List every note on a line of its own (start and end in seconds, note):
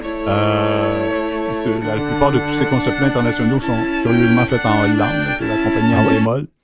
0.00 1.81 A3
0.00 1.81 E4
0.00 6.26 A4
0.00 1.80 C#5
1.80 2.71 D3
1.80 3.60 D4
1.80 3.59 F#5
2.71 3.59 D4
3.59 4.49 C#4
3.59 4.49 E4
3.59 4.05 A5
4.05 4.49 G5
4.49 5.39 D4
4.49 5.38 D4
4.49 4.93 F#5
4.97 5.41 G5
5.38 6.26 C#4
5.38 5.84 E4
5.38 6.26 A5
5.84 6.26 C#4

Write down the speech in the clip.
Euh, la, plupart de tous ces concepts-là internationaux sont curieusement faits en Hollande. C'est la compagnie Ah oui? Endemol.